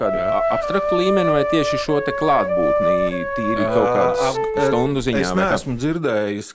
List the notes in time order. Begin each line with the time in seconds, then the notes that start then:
0.00 E5
0.61 D5
1.87 C#5
2.47 D5
3.10 C#5
3.69 B4
4.33 A4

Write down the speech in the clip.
kādu ja. abstraktu līmeni vai tieši šo klātbūtni, tīri kaut kādas stundu ziņā? Es neesmu dzirdējis,